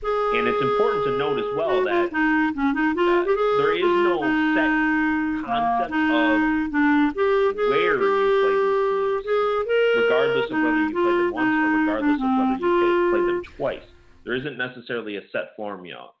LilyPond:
\new Staff \with { instrumentName = "clarinet" } { \time 4/4 \tempo 4 = 143 gis'1 | fis'8 f'8 dis'4 cis'8 dis'8 f'8. g'16 | gis'4 f'4 dis'2~ | dis'4 ais4 dis'2 |
d'4 g'4 gis'4 g'4~ | g'2 gis'4 ais'4~ | ais'4 dis'4 f'4 dis'4~ | dis'8 d'8 c'4 f'2 | }